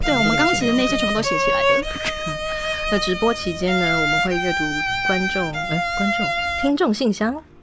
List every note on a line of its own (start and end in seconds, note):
0.02 0.61 F5
0.61 1.22 D#5
1.23 1.82 C#5
1.82 3.66 D#5
3.67 4.28 F5
4.30 5.52 G5
5.53 6.70 F5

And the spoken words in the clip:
对，我们刚刚其实那些全部都写起来的。那直播期间呢，我们会阅读观众呃观众听众信箱。